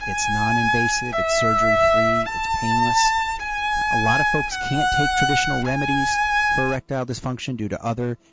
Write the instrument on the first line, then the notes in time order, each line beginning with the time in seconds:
violin
0.00 G#5
1.12 E5
2.25 A5
3.39 G#5
4.50 F#5
5.65 G#5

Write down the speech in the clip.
It's non-invasive. It's surgery-free. It's painless. A lot of folks can't take traditional remedies for erectile dysfunction due to other